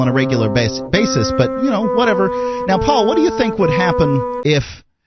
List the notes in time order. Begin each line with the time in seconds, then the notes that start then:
0.00 C3
0.92 C4
1.80 B3
2.68 A3
3.58 B3